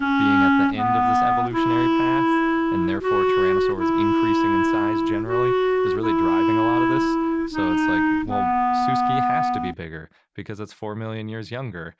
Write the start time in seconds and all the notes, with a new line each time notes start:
0.00 C#4
0.74 B3
1.50 E4
3.00 F#4
3.75 E4
5.25 F#4
5.99 E4
7.50 D#4
8.25 B3